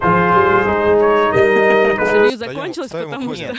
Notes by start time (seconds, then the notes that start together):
0.00 F3 F4 G#4 C5
0.34 G3
0.65 G#3 D#4
0.99 C#5
1.31 G3 A#4 D#5
1.98 G#3 G#4 B4